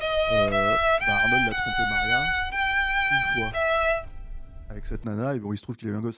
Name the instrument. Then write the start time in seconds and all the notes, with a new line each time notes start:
violin
0.00 D#5
0.51 E5
1.00 G5
1.51 F#5
2.51 G5
3.53 E5